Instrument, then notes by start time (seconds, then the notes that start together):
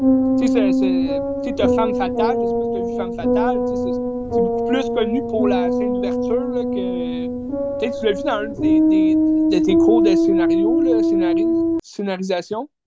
tuba
0.00 C4
1.05 C#4
1.61 B3
2.15 A#3
3.22 B3
4.30 A#3
5.37 B3
7.48 C#4
8.60 D#4
9.68 E4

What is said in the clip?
tu sais, tu t'as Femme Fatale, je sais pas si t'as vu Femme Fatale, tu sais, c'est beaucoup plus connu pour la scène d'ouverture, là, que, peut-être tu l'as vu dans un des, des- de tes cours de scénario, là, scénaris- scénarisation,